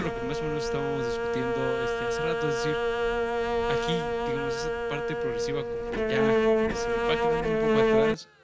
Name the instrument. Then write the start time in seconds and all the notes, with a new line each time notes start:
cello
0.00 A#3
5.96 A3
6.71 A#3
7.43 A3